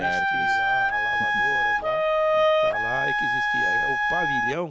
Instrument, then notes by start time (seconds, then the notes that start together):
clarinet
0.00 G5
0.90 G#5
1.81 D#5
2.72 G#5